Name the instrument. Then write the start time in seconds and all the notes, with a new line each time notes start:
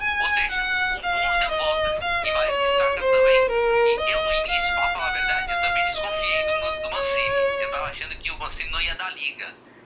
violin
0.00 G#5
0.48 F#5
1.02 F5
1.48 D#5
2.01 F5
2.24 D#5
2.48 C#5
3.00 C5
3.48 A#4
3.97 D#5
4.47 F5
4.98 F#5
5.47 F5
5.94 D#5
6.94 C#5